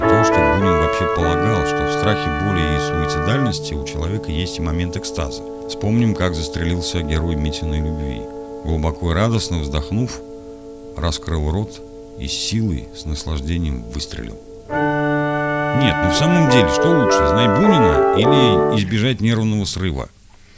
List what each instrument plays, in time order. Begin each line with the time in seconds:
0.00 tuba A2, trombone C#4, horn E4, trumpet A4
0.30 trombone D4, trumpet B4
0.58 tuba A3, trombone E4, horn A4, trumpet C#5
1.17 tuba D3, trombone F#4, trumpet D5
3.52 tuba A3, trombone C#4, trumpet E5
14.69 tuba D3, trombone D4, trumpet F#5
15.86 tuba D4
16.17 tuba C#4
16.47 tuba B3, horn B4
16.75 tuba A3
17.01 tuba G3
17.08 trumpet E5
17.63 tuba A3, trombone C#4, horn A4
17.93 horn G4
18.21 tuba D3, trombone A3, horn F#4, trumpet D5